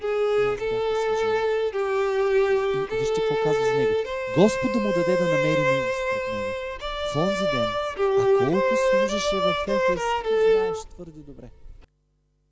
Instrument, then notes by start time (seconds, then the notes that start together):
violin
0.00 G#4
0.59 A4
1.72 G4
2.89 A4
4.05 C5
6.80 D5
7.96 G4
8.52 C5
9.08 D5
9.67 C5
9.95 A#4
10.24 A4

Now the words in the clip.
и аз бях освежен. И вижте какво казва за него. Господ да му даде да намери милост пред него. В онзи ден, а колко служеше в Ефес, ти знаеш твърде добре.